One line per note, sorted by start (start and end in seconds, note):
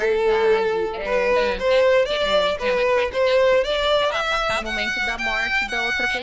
0.00 1.02 A4
1.05 1.57 B4
1.59 2.05 C5
2.05 2.57 D5
2.59 3.10 B4
3.12 3.64 C5
3.64 4.11 D5
4.11 4.63 E5
4.65 5.17 F#5
5.18 5.68 G5
5.68 6.20 F#5